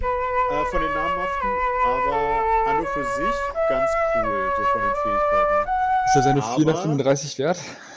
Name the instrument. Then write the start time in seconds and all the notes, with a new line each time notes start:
flute
0.01 B4
0.71 C#5
1.41 B4
2.11 A4
2.82 C#5
3.54 E5
4.23 C#5
4.93 D5
5.65 F#5